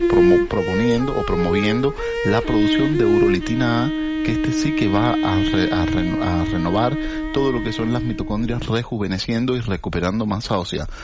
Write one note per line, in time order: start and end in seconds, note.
0.00 0.48 F4
0.50 0.98 A#4
0.98 1.96 G#4
1.97 2.44 A#4
2.44 2.93 D#4
2.93 3.39 F4
3.39 8.64 D#4